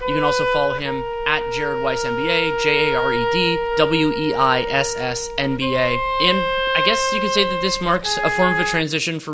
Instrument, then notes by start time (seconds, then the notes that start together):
oboe
0.00 B4
0.84 A#4
5.60 C5
8.03 G#4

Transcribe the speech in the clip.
You can also follow him at Jared Weiss NBA, J A R E D W E I S S N B A. And I guess you could say that this marks a form of a transition for